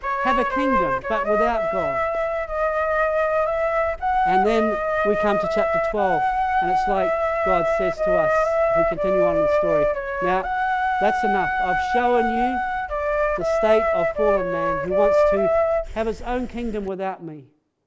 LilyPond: \new Staff \with { instrumentName = "flute" } { \time 4/4 \tempo 4 = 121 cis''4 c''4 cis''8 dis''8 e''4~ | e''4 dis''2 e''4 | fis''4 dis''2 e''4 | fis''2 e''2 |
dis''4 e''4 d''2 | cis''4 fis''2.~ | fis''2 d''4 e''4~ | e''8 d''8 cis''4 d''4 e''4 | }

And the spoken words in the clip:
have a kingdom, but without God. And then we come to chapter 12, and it's like God says to us, if we continue on in the story, now that's enough. I've shown you the state of fallen man who wants to have his own kingdom without me.